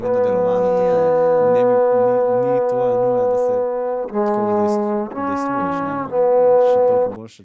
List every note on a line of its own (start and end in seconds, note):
0.01 4.08 B3
4.09 5.10 G#3
5.11 6.08 C#4
6.08 7.10 B3